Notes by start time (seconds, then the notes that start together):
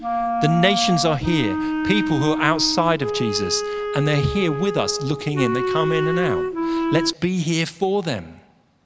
0.00 A#3
1.20 D#4
2.96 G#4
5.34 F#4
6.52 E4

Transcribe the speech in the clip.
The nations are here, people who are outside of Jesus, and they're here with us, looking in. They come in and out. Let's be here for them.